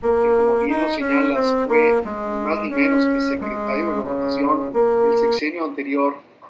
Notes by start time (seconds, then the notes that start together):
0.02 A#3
0.68 D#4
0.99 C#4
1.34 C4
1.68 A#3
2.04 G#3
2.69 C#4
3.40 G#3
4.03 C#3
4.73 A#3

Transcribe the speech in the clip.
que como bien lo señalas, fue más ni menos que secretario de gobernación el sexenio anterior,